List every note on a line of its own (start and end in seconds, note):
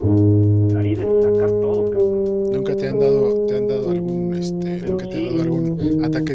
0.01 0.98 G#2
1.01 1.93 G#3
1.93 2.90 G3
2.90 3.84 G#3
3.84 4.80 F3
4.85 5.29 F#3
5.29 5.78 E3
5.80 6.28 D#3